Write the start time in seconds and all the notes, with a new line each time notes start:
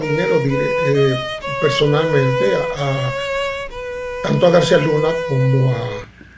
0.01 A#4
0.49 B4
0.93 D#5
1.41 C#5
1.83 B4
2.75 C#5
3.70 B4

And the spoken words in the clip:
dinero eh, personalmente a, tanto a García Luna como a,